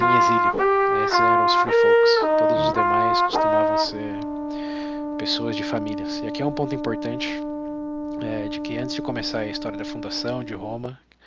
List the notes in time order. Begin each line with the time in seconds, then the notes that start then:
0.00 F4
0.58 G4
1.11 F4
1.68 A#4
2.21 D#4
2.75 F4
3.36 D#4
3.87 D4